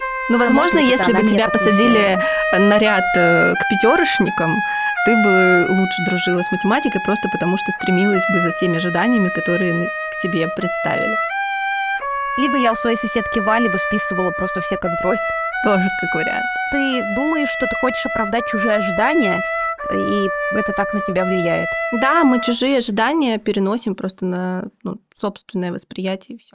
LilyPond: \new Staff \with { instrumentName = "trumpet" } { \time 4/4 \tempo 4 = 85 c''2 d''4 dis''4 | f''4 g''4 gis''4 f''4 | fis''4 gis''2 fis''8 e''8 | dis''2. e''4 |
g''4 cis''4 d''2~ | d''4 e''4 fis''2 | e''2 d''8 e''4. | d''2 e''2 | }